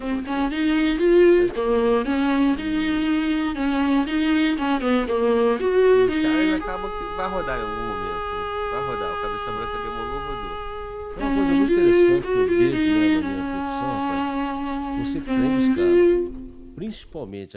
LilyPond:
\new Staff \with { instrumentName = "viola" } { \time 4/4 \tempo 4 = 118 c'8 cis'8 dis'4 f'4 ais4 | cis'4 dis'2 cis'4 | dis'4 cis'8 b8 ais4 fis'4 | dis'4 gis'2.~ |
gis'1~ | gis'2 cis'4 f'4 | fis'8 f'8 dis'4 cis'2~ | cis'2 c'4 f'4 | }